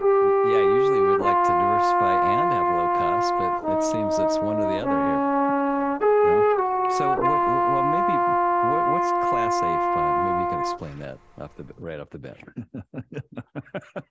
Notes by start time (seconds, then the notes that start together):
0.00 G4
1.22 F4
3.62 D#4
4.82 C#4
6.01 G#4
6.57 F#4
7.20 F4